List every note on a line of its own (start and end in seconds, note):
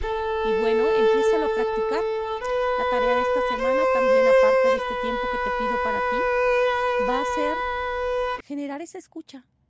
0.02 2.41 A4
2.41 3.59 B4
3.59 4.78 C5
4.78 8.38 B4